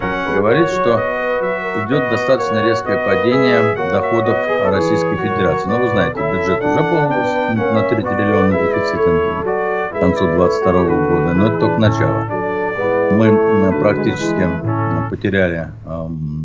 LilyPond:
<<
  \new Staff \with { instrumentName = "trumpet" } { \time 4/4 \tempo 4 = 127 fis''4 cis''4 dis''4 e''4 | dis''4 cis''4 dis''4 e''4 | fis''8 e''8 dis''4 cis''2 | d''4 e''4 fis''4 g''4 |
fis''8 e''8 d''4 e''8 d''8 cis''4 | d''4 e''8 d''8 cis''4 b'4~ | b'4 a'4 d''2 | cis''4 b'2 a'4 | }
  \new Staff \with { instrumentName = "horn" } { \time 4/4 ais'8 b'8 cis''4. b'4 ais'8 | b'4 cis''4 b'2 | cis''4. b'4. ais'4 | b'4 a'2 b'4 |
cis''4 b'2 a'4~ | a'4 b'4. a'4. | gis'4 e'4 a'4 e'4~ | e'4 fis'4 e'2 | }
  \new Staff \with { instrumentName = "trombone" } { \time 4/4 cis'4 fis'2.~ | fis'2. gis'4 | fis'4. gis'16 a'16 gis'4 fis'4~ | fis'4 e'4 d'2 |
cis'4 fis'4 e'2 | fis'4 e'4. fis'16 g'16 fis'4 | e'8 d'8 cis'4 d'4 b4 | a4. gis16 fis16 gis4 cis'4 | }
  \new Staff \with { instrumentName = "tuba" } { \time 4/4 fis8 gis8 ais8 fis8 b4 fis4 | b4 ais4 b8 ais8 gis4 | ais4 b4 e4 fis4 | b4 cis'4 d'4 b4 |
ais4 b8 a8 gis4 a4 | fis4 gis4 a4 d4 | e4 a,4 fis4 gis4 | a4 d4 e4 a,4 | }
>>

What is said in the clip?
говорит, что идет достаточно резкое падение доходов Российской Федерации. Но ну, вы знаете, бюджет уже был на 3 триллиона дефицитен к концу 2022 года, но это только начало. Мы практически потеряли